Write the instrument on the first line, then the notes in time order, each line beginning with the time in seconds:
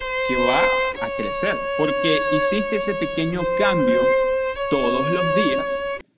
violin
0.00 C5
0.95 C#5
3.38 C5
4.55 C#5